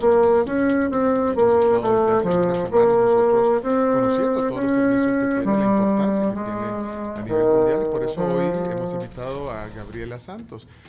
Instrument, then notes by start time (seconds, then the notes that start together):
bassoon
0.00 A#3
0.45 C#4
0.90 C4
1.35 A#3
1.81 A3
2.23 F3
2.71 A#3
3.62 C4
4.53 C#4
5.44 G3
6.33 G#3
7.28 D#3
8.15 F3